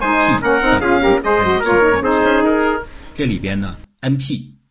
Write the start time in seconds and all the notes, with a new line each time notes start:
0.00 G#3 D#4 C5 G#5
0.41 A#3 C#4 A#4 F#5
0.61 C4 D#4
0.80 C#4 F4 G#4 F5
0.99 G4 A#4
1.23 G#3 G#4 C5 D#5
1.42 F#4
1.60 A#3 F4 A#4 C#5
1.81 D#4
1.92 C#4
2.01 C4 D#4 G#4 C5
2.23 C#4
2.42 D#4 A#4